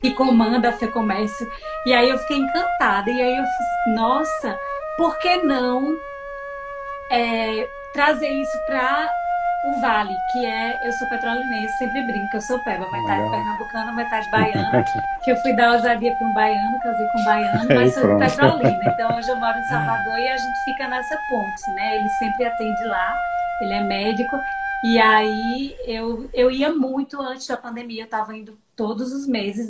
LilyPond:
\new Staff \with { instrumentName = "flute" } { \time 4/4 \tempo 4 = 75 gis'4 cis''4 dis''4 f''8 fis''16 gis''16 | fis''8 f''8 dis''8 cis''8 dis''4 cis''4~ | cis''2 dis''4 f''4~ | f''8 fis''8 g''2~ g''8 gis''8 |
ais''4 gis''4 g''4 f''4 | g''4 f''4 dis''4 f''4 | g''2 gis''4 g''4 | f''2 g''2 | }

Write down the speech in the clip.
E comanda a FEComércio. E aí eu fiquei encantada. E aí eu fiz, nossa, por que não é, trazer isso para o Vale, que é, eu sou petrolinense, sempre brinco, eu sou peba, metade Legal. pernambucana, metade baiana, que eu fui dar ousadia para um baiano, casei com um baiano, mas sou de Petrolina. Então hoje eu moro em Salvador e a gente fica nessa ponte, né? Ele sempre atende lá, ele é médico. E aí eu, eu ia muito antes da pandemia, eu estava indo todos os meses,